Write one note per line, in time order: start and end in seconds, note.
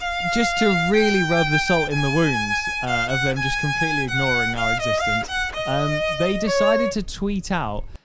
0.00 0.93 F5
0.93 1.89 G5
1.91 2.87 G#5
2.87 3.08 F5
3.08 3.32 F#5
3.36 4.07 G#5
4.07 4.55 F#5
4.57 4.79 F5
4.79 4.99 D#5
4.99 5.23 F5
5.28 5.52 F#5
5.54 6.46 D#5
6.46 6.94 C#5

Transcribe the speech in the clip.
just to really rub the salt in the wounds uh, of them just completely ignoring our existence, um, they decided to tweet out